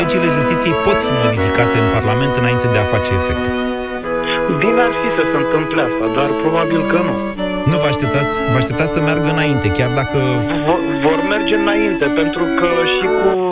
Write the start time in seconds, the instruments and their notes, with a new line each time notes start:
0.00 bassoon G#3, viola B3, trumpet E4, violin B4
0.67 bassoon A3, viola A3, violin C#5
1.00 viola B3, violin D5
1.35 bassoon A#3, viola C#4, trumpet F#4, violin E5
2.00 viola B3, bassoon B3, violin D#5
3.32 bassoon B2
4.02 bassoon E3, trumpet G#4, violin B4
4.67 viola E4
6.02 bassoon A3, trumpet A4, violin C#5
6.67 bassoon G3
7.35 bassoon F#3, viola D4, violin D5
7.66 bassoon D3
8.01 bassoon A3, violin E5
8.36 viola C#4
8.69 bassoon D3, viola D4, violin F#5
10.04 bassoon D4
10.68 bassoon C#4, viola E4, violin A5
11.02 viola D4
11.35 viola E4
11.99 bassoon D4, viola D4, violin F#5
12.34 bassoon C#4, viola E4
12.67 bassoon B3, viola F#4, trumpet D5
13.02 bassoon A3, trumpet D4